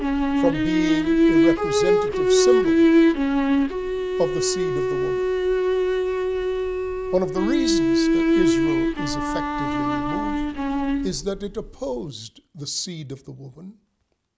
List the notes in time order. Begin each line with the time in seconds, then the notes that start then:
0.00 C#4
0.53 D#4
1.04 E4
1.56 G#4
2.13 F#4
2.64 E4
3.14 C#4
3.69 F#4
7.36 E4
8.96 D4
10.55 C#4